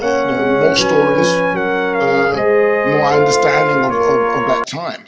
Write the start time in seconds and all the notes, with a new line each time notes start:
0.00 A#3 C#4 C#5 F#5
0.36 G#3
0.76 F#3 B4 G#5
1.16 F3
1.52 F#3 A#4 F#5
1.94 F5
2.32 G#3 G#4 C5 D#5
3.11 A3 F4 F5
3.88 A#3 A#4 C#5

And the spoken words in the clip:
you know more stories. Uh, more understanding of, of, of, that time.